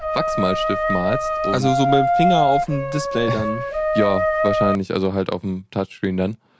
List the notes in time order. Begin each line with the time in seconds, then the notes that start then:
0.00 D#5
1.61 F5
2.68 C#5
3.71 D#5